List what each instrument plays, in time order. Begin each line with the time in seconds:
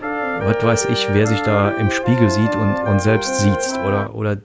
0.00 tuba D4, trombone A4, horn D5, trumpet F5
0.21 tuba C4
0.39 tuba A#3, trombone A#4, trumpet G5
0.59 tuba A3
0.80 tuba G3
1.23 tuba D4, trombone A4, trumpet F5
1.61 tuba E4, trombone G4, trumpet G5
1.85 horn C5
2.03 trombone F4, tuba F4, trumpet A5
2.23 tuba E4
2.43 tuba D4, horn D5
2.67 tuba C4
2.84 tuba A#3, trumpet G5
3.05 tuba G3, horn A#4
3.25 tuba C4, horn C5
3.46 tuba A#3
3.65 tuba C4, trombone E4
3.86 horn A#4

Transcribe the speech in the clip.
was weiß ich, wer sich da im Spiegel sieht und, und selbst sieht oder, oder,